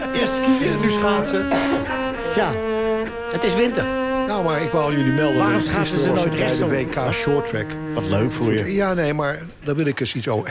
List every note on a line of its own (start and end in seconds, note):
0.00 0.61 C4
0.64 1.24 G#3
1.24 1.85 C#4
1.88 2.14 C4
2.14 2.45 A#3
2.45 3.06 A3
3.08 3.69 A#3
3.70 4.30 C4
4.30 4.89 A#3
4.89 5.65 D#4
5.65 6.88 D#3
6.92 7.53 A#3
7.53 8.75 D#3